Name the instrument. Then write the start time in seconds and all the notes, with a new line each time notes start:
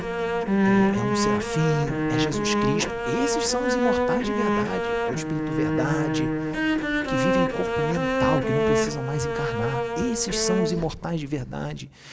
cello
0.00 A#3
0.46 G3
0.94 G#3
1.40 A#3
1.89 D#3
2.32 G#3
2.86 A#3
3.49 B3
4.23 G#3
4.66 A#3
5.14 D#3
6.54 D#4
6.81 D4
7.05 C4
7.50 A#3
7.95 C4
8.42 A3
8.87 A#3
10.30 A3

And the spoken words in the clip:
é, é um serafim, é Jesus Cristo. Esses são os imortais de verdade. É o Espírito Verdade, que vivem em corpo mental, que não precisam mais encarnar. Esses são os imortais de verdade.